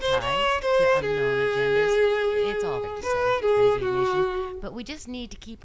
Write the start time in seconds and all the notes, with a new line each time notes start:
0.00 C5
0.21 C#5
0.61 C5
1.01 G#4
3.03 B4
3.41 G#4
3.81 F#4